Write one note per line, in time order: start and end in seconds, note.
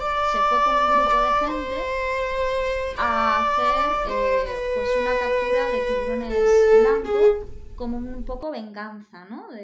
0.00 1.47 D5
1.47 2.96 C5
2.96 4.07 D5
4.08 4.45 C5
4.45 6.29 B4
6.29 7.03 A4
7.04 7.41 G#4